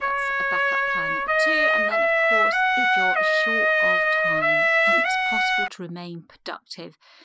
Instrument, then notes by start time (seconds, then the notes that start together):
trumpet
0.00 C#5
1.27 D#5
1.90 E5
2.52 F#5
3.16 D#5
4.41 E5
5.04 F#5